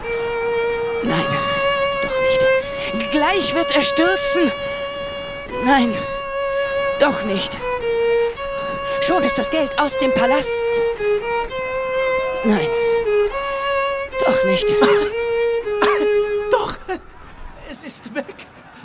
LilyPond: \new Staff \with { instrumentName = "violin" } { \time 4/4 \tempo 4 = 115 ais'2 cis''2 | c''4 cis''2.~ | cis''2~ cis''8 b'8 cis''4~ | cis''2~ cis''8 b'8 ais'4 |
cis''2. c''4 | ais'4 gis'8 ais'8 c''2 | ais'4 gis'8 cis''4. c''4 | gis'4 ais'4 gis'2 | }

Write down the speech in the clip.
Nein, doch nicht. Gleich wird er stürzen. Nein, doch nicht. Schon ist das Geld aus dem Palast. Nein, doch nicht. Doch, es ist weg.